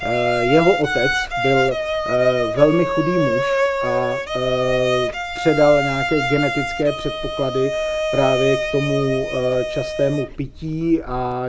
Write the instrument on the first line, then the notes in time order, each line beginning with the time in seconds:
violin
0.00 F5
0.83 F#5
1.30 F5
1.71 D#5
2.56 C#5
4.26 D#5
5.13 F5
6.85 D#5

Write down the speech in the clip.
Jeho otec byl velmi chudý muž a předal nějaké genetické předpoklady právě k tomu častému pití a